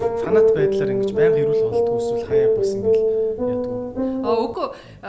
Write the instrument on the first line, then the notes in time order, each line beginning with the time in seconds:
tuba
0.00 A#3
0.29 A3
0.57 G3
1.14 A3
1.71 A#3
2.29 A3
2.57 G3
2.82 A3
3.38 B3
3.96 C4
4.24 A#3